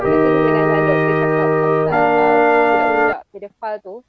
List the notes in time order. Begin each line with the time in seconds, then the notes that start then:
0.00 D#3 G4 A#4 D#5
1.88 A#3 D4 F5
2.85 A4